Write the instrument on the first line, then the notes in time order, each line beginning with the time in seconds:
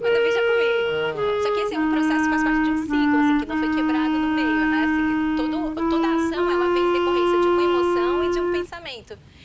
clarinet
0.00 A#4
1.14 G#4
1.71 D#4
2.86 D4
3.47 D#4
5.75 E4
6.34 F4